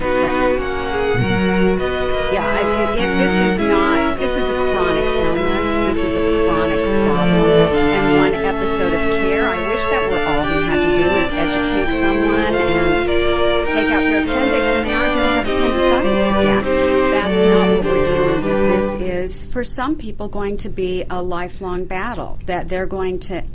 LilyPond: <<
  \new Staff \with { instrumentName = "violin" } { \time 4/4 \tempo 4 = 101 b'4 fis''2 dis''4 | e''4 fis''4 e''4 dis''4~ | dis''4 e''4 cis''2 | d''4 f''4 e''2~ |
e''4 f''8 g''8 a''4 g''4~ | g''4 f''4 d''4 g''4 | f''4 g''8 f''8 dis''4 d''4 | c''4 d''4 c''4 b'4 | }
  \new Staff \with { instrumentName = "violin" } { \time 4/4 fis'4. gis'8 ais'4 b'4~ | b'4 ais'4 gis'8 ais'8 b'4~ | b'2 a'2~ | a'1 |
cis''4 d''2. | c''2 ais'2 | c''4 d''4 g'8 c''4 b'8 | g'4 a'4 g'8 fis'8 g'4 | }
  \new Staff \with { instrumentName = "viola" } { \time 4/4 dis'4 cis'4 fis'2 | gis'4 cis'8 dis'8 e'4 fis'4~ | fis'4 e'2. | a4 d'4 cis'2 |
a'4. g'8 f'8. e'16 d'4 | e'4 f'2 dis'4~ | dis'4 d'4 dis'8 f'8 g'4 | dis'4 a4 d'2 | }
  \new Staff \with { instrumentName = "cello" } { \time 4/4 b4 ais4 fis4 b8 ais8 | gis4 fis4 cis'4 b4 | a4 gis4 a4. g8 | f8 e8 d4 a2~ |
a4 d'4. c'8 ais4 | a2 ais4 dis'4 | a4 b4 c'4 g4 | c'4 fis4 d4 g4 | }
>>